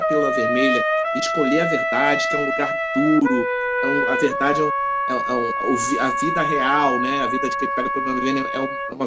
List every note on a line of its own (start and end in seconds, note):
0.00 1.04 D#5
1.04 3.22 E5
3.24 4.29 B4
4.29 8.93 C#5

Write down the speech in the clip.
pílula vermelha, escolher a verdade, que é um lugar duro, é um, a verdade é um, é, é a vida real, né? A vida de quem pega problema veneno é, é uma